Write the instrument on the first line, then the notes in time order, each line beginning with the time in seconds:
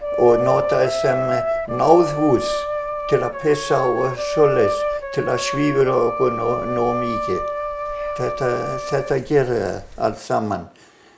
flute
0.00 D5
0.83 E5
1.67 D5
3.32 C#5
4.16 D5
5.00 C#5
5.84 D5